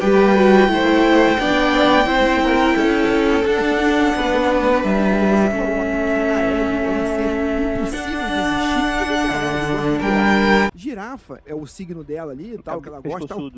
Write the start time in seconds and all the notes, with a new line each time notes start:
0.00 G3 G4 B4 G5
0.34 F#4
0.68 A3 E4 C5
1.38 B3 D4 D5
2.04 C4 E4 C5
2.42 A#4
2.76 C#4 A4
3.44 D4 F#5
4.15 B3 B4
4.83 G3 E5
5.50 A3 C#4 A4
7.91 D4 F#5
9.30 D3
9.99 G3 A#4 G5